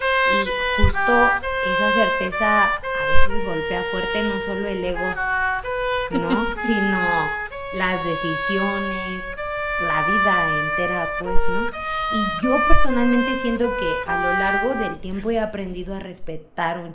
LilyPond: \new Staff \with { instrumentName = "oboe" } { \time 4/4 \tempo 4 = 128 c''4 b'4 g'4 c''4~ | c''4 d''4 c''4 ais'4~ | ais'2~ ais'8 gis'8 fis'4 | b'4 ais'4 gis'2 |
cis''1 | d''1 | ais'4 dis''4. d''4 c''8~ | c''4 b'4 g'2 | }